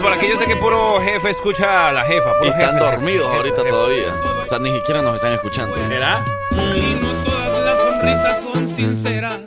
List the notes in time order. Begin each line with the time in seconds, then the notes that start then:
0.00 B4
1.50 C#5
2.00 D5
2.47 E5
2.99 C#5
3.46 B4
3.95 C#5
4.47 D5
5.43 C#5
7.44 D5
7.90 E5